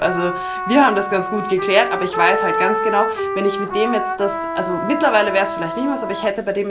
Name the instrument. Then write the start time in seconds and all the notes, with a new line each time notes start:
trombone
0.00 F#4
1.57 G4
2.11 A4
3.16 G4
3.69 F#4
4.19 E4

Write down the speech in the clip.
Also wir haben das ganz gut geklärt, aber ich weiß halt ganz genau, wenn ich mit dem jetzt das, also mittlerweile wäre es vielleicht nicht mehr, aber ich hätte bei dem